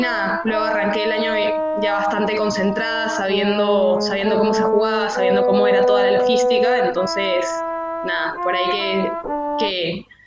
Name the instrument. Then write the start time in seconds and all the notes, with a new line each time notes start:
trombone
0.00 E4
0.50 D#4
3.26 G#3
4.22 A3
5.11 B3
6.94 E4
8.34 F4
8.78 E4
9.27 D4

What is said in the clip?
nada, luego arranqué el año ya bastante concentrada, sabiendo, sabiendo cómo se jugaba, sabiendo cómo era toda la logística, entonces nada, por ahí que, que